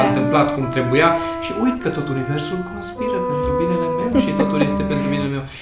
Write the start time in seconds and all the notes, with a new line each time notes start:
0.00 D4
0.59 E4
1.78 F4
2.95 B3
4.10 G3